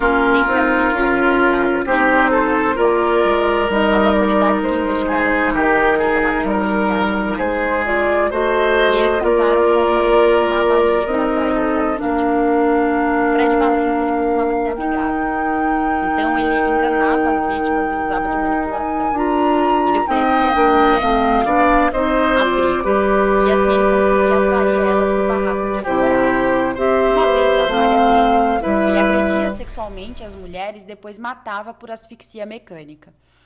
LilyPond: <<
  \new Staff \with { instrumentName = "flute" } { \time 4/4 \tempo 4 = 65 ais'2 c''4 d''4 | dis''8 d''8 c''4 ais'2 | c''8 d''8 dis''4 d''2 | dis''4 f''2. |
g''1~ | g''16 gis''8 ais''4 g''4 f''4 dis''16~ | dis''16 d''2.~ d''8. | c''4 e''4 f''4 e''4 | }
  \new Staff \with { instrumentName = "oboe" } { \time 4/4 f'2 g'8 a'8 ais'4~ | ais'4. gis'8 g'8 gis'8 ais'4 | gis'4 c''4 ais'2~ | ais'8 a'8 ais'2.~ |
ais'1~ | ais'4.~ ais'16 dis''4. d''8 c''16~ | c''8. b'2.~ b'16 | g'4 c''2 b'4 | }
  \new Staff \with { instrumentName = "clarinet" } { \time 4/4 cis'8 dis'8 f'4 dis'4 f'4 | dis'1~ | dis'8 f'8 fis'4 f'2 | dis'4 d'2. |
dis'1~ | dis'8. f'4 dis'8 d'8 c'8 d'8 dis'16~ | dis'16 f'8 g'2.~ g'16 | e'4 g'4 c'4 e'4 | }
  \new Staff \with { instrumentName = "bassoon" } { \time 4/4 ais8 c'8 cis'4 c'4 ais8 gis8 | g4 gis4 dis4 g4 | gis4 a4 ais2 | c'4 ais2. |
dis'4.~ dis'16 dis2 dis'16~ | dis'8. d'4 c'8 ais8 a8 b8 c'16~ | c'8. g2.~ g16 | c4 c'8 b8 a4 g4 | }
>>